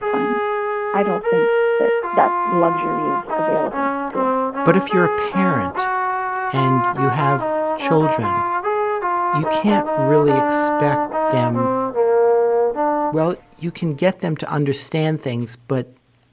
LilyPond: \new Staff \with { instrumentName = "trombone" } { \time 4/4 \tempo 4 = 146 gis'2. ais'4~ | ais'4 f'2. | dis'4 cis'4 c'4 cis'4 | gis'4 cis'4 fis'2 |
f'4 fis'8 f'8 dis'4 cis'8 dis'8 | f'4 gis'4 f'4 dis'8 d'8 | dis'4 d'2 dis'4 | c'4 ais2 d'4 | }